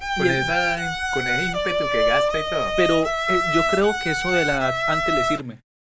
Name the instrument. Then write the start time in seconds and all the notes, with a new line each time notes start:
violin
0.00 G5
0.77 F#5
1.53 D5
2.29 D#5
3.04 E5
3.83 F#5
4.60 E5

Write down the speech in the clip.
Con, el- esa, con ese ímpetu que gasta y todo. Pero eh, yo creo que eso de la edad antes le sirve.